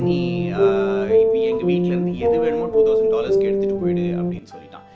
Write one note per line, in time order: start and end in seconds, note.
0.00 0.55 F3
0.56 1.07 G3
1.07 1.61 A3
1.61 2.15 F3
2.21 2.71 A#3
2.71 3.26 A3
3.27 3.80 G3
3.80 4.34 F3